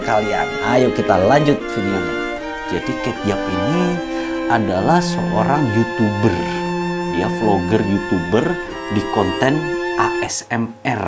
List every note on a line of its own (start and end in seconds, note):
0.00 0.79 C#4
0.00 0.82 C#4
0.00 1.58 G#4
0.00 0.80 F5
0.79 1.61 C4
0.79 1.58 D#4
0.79 1.60 D#5
1.58 2.37 A#3
1.58 2.37 D4
1.58 2.38 F4
1.58 2.40 F5
2.37 3.15 D#4
2.37 3.18 D#4
2.37 2.80 A#4
2.37 4.74 G5
2.80 3.15 C5
3.15 3.96 B3
3.15 3.94 D4
3.15 3.93 D5
3.93 4.75 C4
3.93 4.73 E4
3.93 10.25 C5
4.74 5.54 F3
4.74 8.69 F4
4.74 8.69 A5
5.54 6.31 F4
6.31 7.89 F3
7.89 8.68 F4
8.70 9.49 E4
8.70 9.48 G4
8.70 9.48 A#5
9.48 10.27 F4
9.48 10.26 A5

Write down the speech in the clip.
kalian. Ayo kita lanjut videonya. Jadi Kate Yap ini adalah seorang YouTuber. Dia vlogger YouTuber di konten ASMR